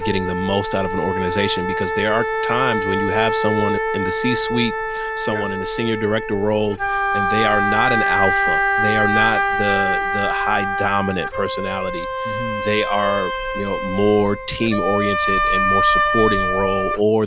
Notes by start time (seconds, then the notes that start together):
0.00 A4
6.77 G4
11.32 C5
14.70 D5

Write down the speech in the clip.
getting the most out of an organization because there are times when you have someone in the C suite, someone in the senior director role, and they are not an alpha. They are not the the high dominant personality. mhm. They are you know more team oriented and more supporting role, or